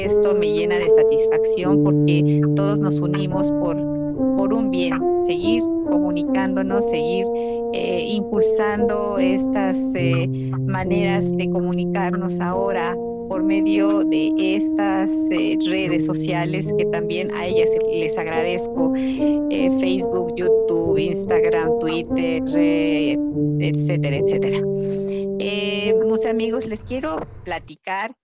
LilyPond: \new Staff \with { instrumentName = "tuba" } { \time 4/4 \tempo 4 = 72 gis4 a4 d2 | d'4 c'4 f'8 e'8 d'8 c'8 | ais2 a8 ais8 c'4 | c4 f2 ais4 |
dis'2. dis4 | gis4 a4 ais8 c'8 d'8 c'8 | ais8 a8 g8 a8 ais8 c'8 d'4 | d4 g2 a4 | }